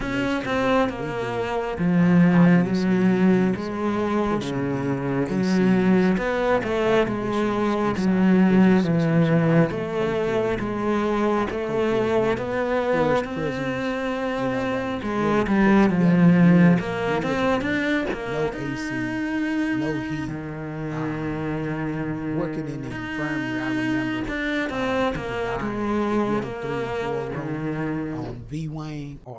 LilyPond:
\new Staff \with { instrumentName = "cello" } { \time 4/4 \tempo 4 = 68 cis'8 c'8 ais4 f4 fis4 | gis4 cis4 fis4 b8 a8 | gis4 fis4 e4 a4 | gis4 a4 b4 c'4~ |
c'4 gis8 g8 f4 ais8 c'8 | d'8 ais8 dis'2 dis4~ | dis2 dis'4. d'8 | c'8 ais8 gis4 ais4 dis4 | }